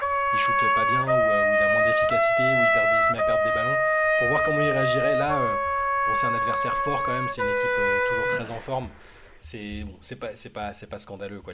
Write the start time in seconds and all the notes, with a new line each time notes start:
0.00 C#5
1.07 D#5
2.10 E5
3.17 D#5
5.28 C#5
7.38 B4